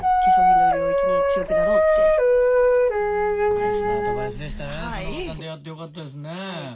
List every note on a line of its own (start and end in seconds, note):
0.00 0.72 F#5
0.72 1.44 C#5
1.47 2.18 D#5
2.18 2.89 B4
2.89 4.34 G#4